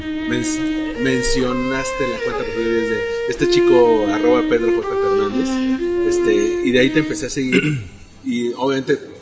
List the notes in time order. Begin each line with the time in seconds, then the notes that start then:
0.00 D#4
0.94 A#4
1.49 C5
2.19 A#4
2.31 G#4
2.40 A#4
3.39 F4
3.84 D#4
4.57 F4
4.82 G4
5.30 C4
5.78 F4
6.74 D#4